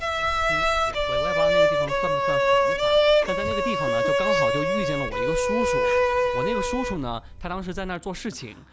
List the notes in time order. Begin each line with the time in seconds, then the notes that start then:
0.00 E5
0.94 D5
1.88 C#5
2.78 D5
3.26 C#5
5.11 B4